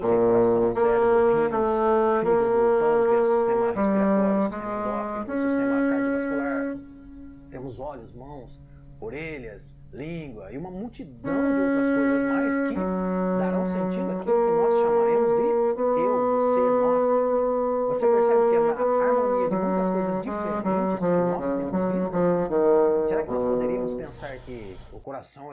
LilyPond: \new Staff \with { instrumentName = "bassoon" } { \time 4/4 \tempo 4 = 80 ais,4 ais4 a4 ais4~ | ais4 g4 gis4 cis'4~ | cis'4 cis2.~ | cis2. cis'4~ |
cis'4 fis2 ais4~ | ais4 b2. | ais4 b4 fis4 gis8 fis8 | f8 cis8 fis8 f8 dis4 b,4 | }